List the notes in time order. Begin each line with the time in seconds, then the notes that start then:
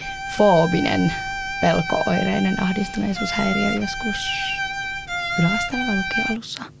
0.00 G5
3.15 F5
3.80 G5
5.07 F5
5.71 G5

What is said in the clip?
foobinen pelkooireinen ahdistuneisuushäiriö joskus yläasteella vai lukion alussa.